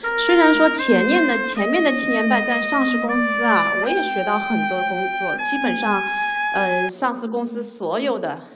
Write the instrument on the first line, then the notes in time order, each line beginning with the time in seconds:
trumpet
0.03 A#4
0.78 C5
1.55 D#5
3.08 D5
3.86 G5
5.38 G#5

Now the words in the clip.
虽然说前面的前面的七年半在上市公司啊，我也学到很多工作，基本上，呃，上市公司所有的